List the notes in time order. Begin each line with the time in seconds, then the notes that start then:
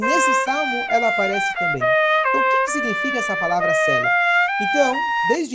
0.01 C5
0.46 G5
0.89 F5
1.32 G5
1.55 F5
1.80 D#5
2.24 C5
2.67 D5
3.59 D#5
4.03 F5
4.48 G5
4.93 A#5